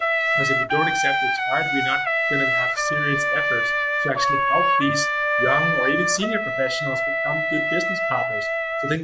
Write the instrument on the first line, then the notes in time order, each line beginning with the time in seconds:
trumpet
0.00 E5
0.69 G5
1.37 F#5
2.06 E5
2.76 D5
4.15 C#5
4.80 D5
6.21 E5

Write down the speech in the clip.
because if we don't accept it's hard, we're not going to have serious efforts to actually help these young or even senior professionals become good business partners. So I think